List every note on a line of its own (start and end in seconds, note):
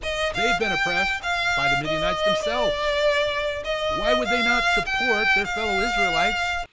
0.02 0.33 D#5
0.34 0.60 F5
0.60 1.20 G5
1.22 1.83 F5
1.84 2.41 D#5
2.41 3.63 D5
3.64 4.24 D#5
4.24 4.85 F5
4.85 5.44 G5
5.44 6.65 F5